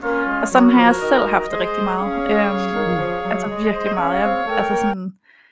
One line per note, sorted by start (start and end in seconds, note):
0.00 0.26 A#3
0.00 0.50 C#4
0.00 0.51 F4
0.00 0.99 C#5
0.26 0.51 G#3
0.50 0.74 F#3
0.50 1.50 F#4
0.50 1.50 A#4
0.74 0.99 F3
0.99 1.49 D#3
0.99 1.98 D#5
1.50 1.99 G#3
1.50 4.47 G#4
1.50 1.96 C5
1.96 2.48 C#4
1.96 3.70 C#5
1.96 3.47 F5
2.48 2.73 C#3
2.73 2.96 D#3
2.96 3.21 F3
3.23 3.48 F#3
3.48 3.96 G#3
3.48 3.97 D#5
3.72 3.95 C5
3.95 4.21 C#4
3.95 4.94 C#5
3.95 4.47 F5
4.22 4.44 C4
4.44 4.69 A3
4.44 4.94 A#4
4.44 4.94 G5
4.70 4.94 A#3